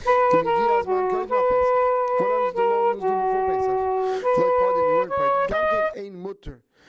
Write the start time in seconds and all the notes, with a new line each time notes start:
0.04 B4
0.43 A#4
0.83 F#4
1.29 B4
2.53 A#4
2.96 F#4
4.22 B4
5.07 C#5
5.50 D#5